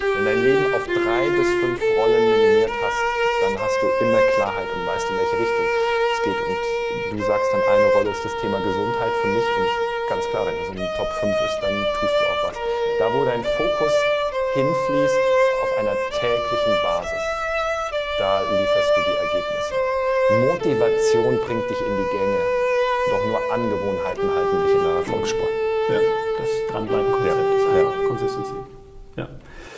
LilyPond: \new Staff \with { instrumentName = "violin" } { \time 4/4 \tempo 4 = 67 g'4 f'4 a'4 ais'4 | c''4 ais'2. | c''4 ais'2. | dis''4 d''4 ais'4 d''4 |
c''2 d''4 e''4 | d''2 c''4 a'4 | b'2. g'4 | a'2 g'2 | }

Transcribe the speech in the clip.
Wenn dein Leben auf drei bis fünf Rollen minimiert hast, dann hast du immer Klarheit und weißt, in welche Richtung es geht. Und du sagst dann, eine Rolle ist das Thema Gesundheit für mich. Und ganz klar, wenn das in den Top 5 ist, dann tust du auch was. Ja. Da, wo dein Fokus hinfließt, auf einer täglichen Basis, da lieferst du die Ergebnisse. Motivation bringt dich in die Gänge. Doch nur Angewohnheiten halten dich in der Erfolgsspur. Ja, das Dranbleiben-Konzept ja. ist einfach ja. Consistency. Ja.